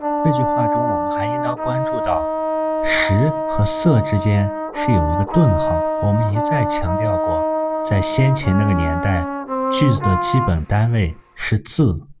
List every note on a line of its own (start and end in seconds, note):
0.00 1.57 D4
1.57 4.72 D#4
4.74 5.27 D4
5.31 6.32 D#4
6.32 6.84 D4
6.84 8.41 D#4
8.41 9.46 C#4
9.46 9.99 C4
10.00 10.53 F4